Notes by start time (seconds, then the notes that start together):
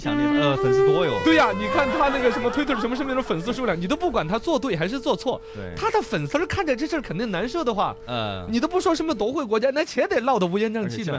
0.05 D4
0.54 G4
1.04 B4
1.52 C5
2.06 B4
2.57 A4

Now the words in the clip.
响力呃粉丝多哟。对呀、你看他那个什么推特什么上面的粉丝数量，你都不管他做对还是做错，对他的粉丝看着这事儿肯定难受的话，呃，你都不说什么夺回国家，那且得闹得乌烟瘴气的。